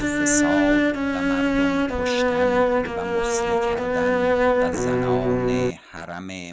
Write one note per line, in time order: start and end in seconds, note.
0.00 0.94 D4
0.94 1.89 C#4
1.89 2.84 B3
2.85 3.77 A#3
3.77 4.72 B3
4.75 5.71 B2